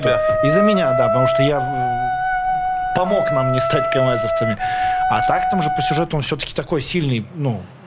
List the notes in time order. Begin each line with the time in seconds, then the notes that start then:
0.00 D#5
0.74 E5
1.52 F#5
3.04 E5
4.56 F#5